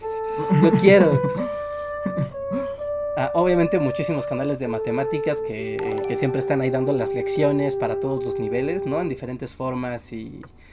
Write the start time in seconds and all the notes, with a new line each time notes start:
0.01 A4
0.92 B4
1.37 D5
2.31 C#5
2.78 D5
4.62 A4
5.55 G4